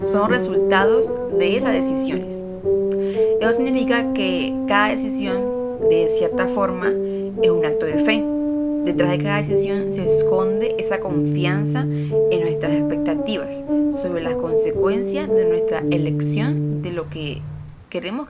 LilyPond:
\new Staff \with { instrumentName = "tuba" } { \time 4/4 \tempo 4 = 114 g8 fis8 g8 a8 b8 g8 c'4 | fis4 g4 a8 ais8 c'4~ | c'2 b4 a4 | b4 g4 a4 d'4~ |
d'4 d4 g4 a4~ | a4 d2 a4 | d'4 cis'4 d'8 cis'8 b8 a8 | g4 a4 d2 | }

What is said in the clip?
son resultados de esas decisiones. Eso significa que cada decisión, de cierta forma, es un acto de fe. Detrás de cada decisión se esconde esa confianza en nuestras expectativas sobre las consecuencias de nuestra elección de lo que queremos